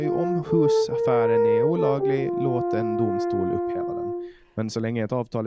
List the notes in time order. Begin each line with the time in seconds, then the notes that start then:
0.00 F4
0.46 A4
0.88 A#4
1.75 A4
1.98 G4
2.16 F4